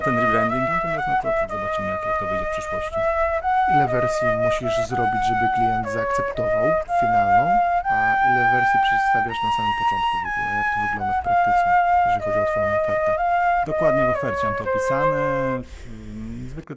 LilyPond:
\new Staff \with { instrumentName = "flute" } { \time 4/4 \tempo 4 = 123 dis''4 e''4 fis''8 e''8 dis''4~ | dis''2 e''4 fis''4 | dis''4. e''8 fis''2 | cis''4 dis''4 f''2 |
g''2. ais''4~ | ais''4 gis''4. fis''8 f''4~ | f''4 dis''2 f''4 | dis''4 cis''4 c''2 | }